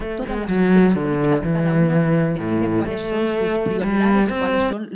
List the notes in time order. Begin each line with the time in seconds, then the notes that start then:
0.00 A3
0.26 G#3
0.48 F#3
0.95 D3
1.43 E3
2.38 A2
2.85 A3
3.83 G3
4.29 C4